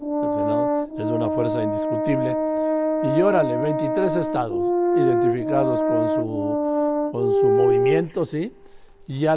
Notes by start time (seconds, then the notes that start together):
0.00 D4
0.88 D#4
4.49 F4
5.37 D#4
6.26 D4
7.16 G4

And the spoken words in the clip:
que no, es una fuerza indiscutible. Y órale, 23 estados identificados con su, con su movimiento, ¿sí? Ya